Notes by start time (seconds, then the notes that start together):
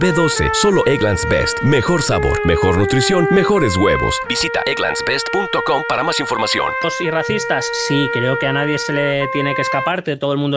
0.00 A#4
0.35 A4
0.71 A#4
2.11 G#4
2.81 G4
3.55 C5
4.26 A#4
6.35 C5
7.04 A#4
9.20 C5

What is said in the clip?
B12. Solo Egglands Best. Mejor sabor, mejor nutrición, mejores huevos. Visita egglandsbest.com para más información. y racistas, sí, creo que a nadie se le tiene que escaparte, todo el mundo